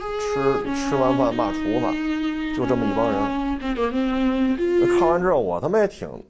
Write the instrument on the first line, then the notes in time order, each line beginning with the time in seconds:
viola
0.00 G#4
0.65 C#4
1.31 D#4
2.61 C#4
3.60 C4
3.76 A#3
3.91 C4
4.57 F4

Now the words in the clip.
吃吃完饭骂厨子，就这么一帮人。那看完之后，我他妈也挺